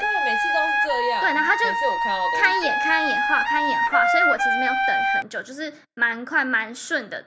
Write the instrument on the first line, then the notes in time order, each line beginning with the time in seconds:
trumpet
0.00 G#5
0.88 A#5
2.61 G#5
3.45 A#5
3.91 F5
4.38 G5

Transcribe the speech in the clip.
对，每次都是这样。对然后他就每次我看到都看一眼，看一眼画，看一眼画，所以我其实没有等很久，就是蛮快蛮顺的。